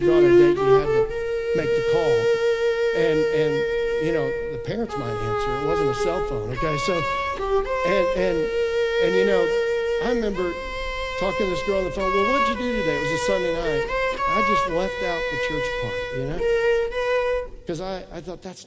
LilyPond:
\new Staff \with { instrumentName = "viola" } { \time 4/4 \tempo 4 = 110 f'4 g'8 a'8 ais'2~ | ais'1~ | ais'4 gis'2. | cis''4. g'8 c''4 ais'4~ |
ais'2. c''4~ | c''2 cis''4 b'4~ | b'4 ais'8 c''8 cis''4 b'4~ | b'2 ais'4 b'4 | }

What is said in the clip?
go on a date, you had to make the call. And, and, you know, the parents might answer. It wasn't a cell phone, okay? So, and, and, and, you know, I remember talking to this girl on the phone. Well, what'd you do today? It was a Sunday night. I just left out the church part, you know? Because I, I thought that's